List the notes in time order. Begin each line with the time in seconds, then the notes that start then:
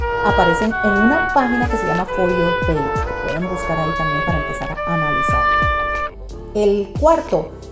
0.00 A#4
0.70 F#4
1.39 G#4
1.69 A4
2.07 B4
2.75 A4
3.06 B4
3.40 C#5
4.75 D5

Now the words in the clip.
aparecen en una página que se llama For Your Page. Pueden buscar ahí también para empezar a analizar. El cuarto,